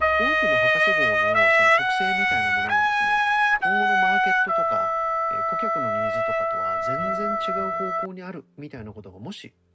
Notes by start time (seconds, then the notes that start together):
0.00 D#5
1.34 E5
1.78 F#5
2.68 G#5
3.61 F#5
4.47 E5